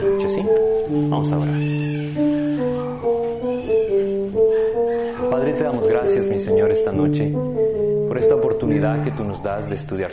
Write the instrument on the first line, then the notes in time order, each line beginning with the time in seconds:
tuba
0.00 G3
0.44 A3
0.86 D3
2.15 D4
2.57 B3
3.02 A#3
3.41 B3
3.66 A3
3.88 G3
4.34 A3
4.73 A#3
5.18 B3
5.79 A3
6.02 G3
6.47 A3
6.93 D3
7.33 B3
7.54 A3
7.72 G#3
8.18 A3
8.62 D3